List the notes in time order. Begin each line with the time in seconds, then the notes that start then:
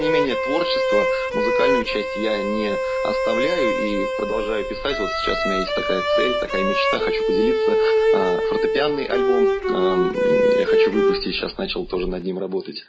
0.00 B4
0.29 C5
1.31 B4
1.84 C5
4.89 E5
5.67 D5
6.49 C#5
6.98 A4
9.09 G4
9.62 F#4
10.14 B4
10.66 A4
10.93 G4